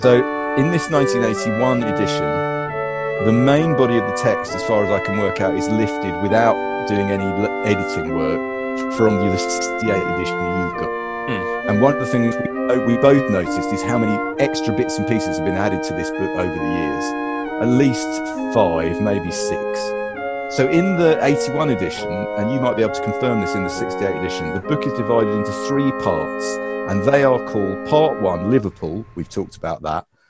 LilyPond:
<<
  \new Staff \with { instrumentName = "trumpet" } { \time 4/4 \tempo 4 = 67 d''4. e''8 fis''4 e''4 | d''4 e''4 fis''4 g''4 | f''4 e''4 f''2 | d''2 dis''4 f''4 |
g''2 gis''4. fis''8~ | fis''8 gis''2 f''4 fis''8~ | fis''4. f''4 fis''4 dis''8~ | dis''1 | }
  \new Staff \with { instrumentName = "horn" } { \time 4/4 a'4 b'8 cis''8 d''4 cis''4 | b'4 a'2 g'4~ | g'2 f'4 a'4 | ais'4 d''4 c''4 ais'4~ |
ais'1~ | ais'8 gis'4 c''4 cis''4.~ | cis''8 c''4 gis'4 ais'4 gis'8~ | gis'1 | }
  \new Staff \with { instrumentName = "trombone" } { \time 4/4 fis'4 g'4 a'4. g'8 | fis'4 e'4 d'2~ | d'4 c'2 f'4~ | f'4 g'2 f'4 |
dis'2~ dis'8 f'4 dis'8~ | dis'4. gis'2 ais'8~ | ais'8 dis'4 cis'2 c'8~ | c'1 | }
  \new Staff \with { instrumentName = "tuba" } { \time 4/4 d'4 g4 d4 a4 | b4 cis'4 d'4 b4~ | b4 c'4 a4 f4 | ais4 b4 c'4 d'4 |
dis'2~ dis'8 d'4 dis'8~ | dis'8 c'4 gis4 cis'4 ais8~ | ais8 gis4 cis'4 fis4 gis8~ | gis1 | }
>>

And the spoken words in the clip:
So in this 1981 edition, the main body of the text, as far as I can work out, is lifted without doing any editing work from the 68 edition you've got. Mm. And one of the things we, we both noticed is how many extra bits and pieces have been added to this book over the years. At least five, maybe six. So in the 81 edition, and you might be able to confirm this in the 68 edition, the book is divided into three parts, and they are called Part One, Liverpool. We've talked about that.